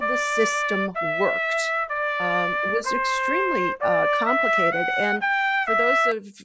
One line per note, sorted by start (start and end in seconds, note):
0.00 0.92 D5
0.94 1.89 E5
1.89 2.83 D5
2.84 3.79 C5
3.80 4.25 D5
4.25 4.72 E5
4.72 5.19 F#5
5.20 5.66 G5
5.66 6.12 E5